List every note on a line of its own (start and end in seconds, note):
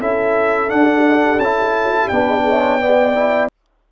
0.00 0.70 C#4
0.00 0.68 E4
0.00 2.09 A4
0.00 0.69 E5
0.68 1.38 D4
0.68 1.39 D4
0.68 1.39 F#5
1.39 2.08 C#4
1.39 2.12 E4
1.39 2.08 A5
2.08 3.49 B3
2.08 2.80 D4
2.08 2.44 B4
2.08 3.47 G5
2.47 2.81 C#5
2.80 3.14 B3
2.80 3.49 D5
3.14 3.49 E4